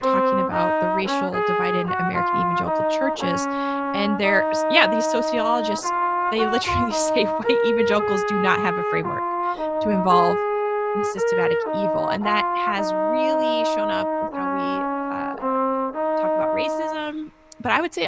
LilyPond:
\new Staff \with { instrumentName = "trombone" } { \time 4/4 \tempo 4 = 113 c'4 dis'4 cis'8 gis'4 fis'8 | f'4 dis'4 cis'2 | dis'2. f'4 | fis'8 f'8 dis'4 ais'4 gis'4~ |
gis'4 f'4 dis'4 gis'4~ | gis'4 ais'4 dis'4 f'4 | dis'2. cis'4~ | cis'4 c'4 dis'2 | }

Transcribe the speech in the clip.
talking about the racial divide in American evangelical churches. And they're, yeah, these sociologists, they literally say white evangelicals do not have a framework to involve in systematic evil. And that has really shown up with how we uh, talk about racism, but I would say